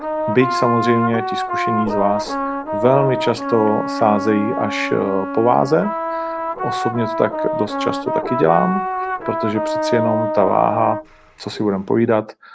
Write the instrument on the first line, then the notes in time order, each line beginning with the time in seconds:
trombone
0.00 D#4
0.39 F4
1.12 F#4
1.49 F4
1.89 D#4
2.27 C#4
2.65 D#4
3.36 C#4
5.82 E4
6.58 F#4
6.94 E4
7.31 D#4
7.68 C#4
8.05 D#4
8.25 E4
8.45 F#4
9.20 E4
9.54 D#4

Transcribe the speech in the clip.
Byť samozřejmě ti zkušení z vás velmi často sázejí až eh, po váze. Osobně to tak dost často taky dělám, protože přeci jenom ta váha, co si budeme povídat,